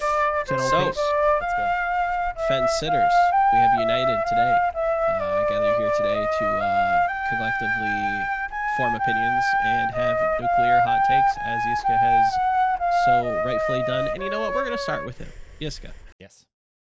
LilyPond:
\new Staff \with { instrumentName = "flute" } { \time 4/4 \tempo 4 = 127 d''4 c''4 d''4 f''4~ | f''4 e''4 f''4 g''4 | e''4 f''4 e''4 d''4~ | d''4 dis''4 f''4 g''4~ |
g''2 gis''4 g''4~ | g''4 dis''4 f''4 g''4 | gis''4 g''4 fis''4 f''4 | dis''2 cis''2 | }